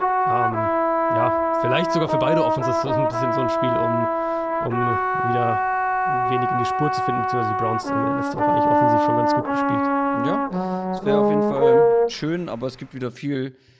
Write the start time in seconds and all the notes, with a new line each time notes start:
0.00 F#4
0.52 E4
2.07 D#4
2.59 E4
2.86 D#4
3.12 E4
4.70 F#4
7.84 C#4
8.38 D4
9.45 C#4
10.50 F#3
11.02 G#3
11.57 A#3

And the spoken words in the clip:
Ähm, ja, vielleicht sogar für beide Offenses so ein bisschen so ein Spiel, um, um wieder wenig in die Spur zu finden, beziehungsweise die Browns haben ja letzte Woche eigentlich offensiv schon ganz gut gespielt. Ja, es wäre auf jeden Fall schön, aber es gibt wieder viel